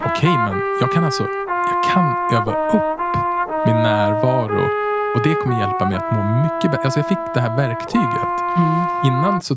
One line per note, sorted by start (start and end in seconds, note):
0.00 0.23 E4
0.25 0.49 F4
0.51 1.47 G4
1.47 2.46 F4
2.48 2.98 D#4
2.98 3.47 F4
3.48 4.47 D#4
4.48 5.47 G#4
5.47 5.93 F#4
5.93 7.91 E4
7.93 9.41 F4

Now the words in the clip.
Okej, okay, men jag kan alltså jag kan öva upp min närvaro och det kommer hjälpa mig att må mycket bättre. Alltså jag fick det här verktyget. Mm. Innan så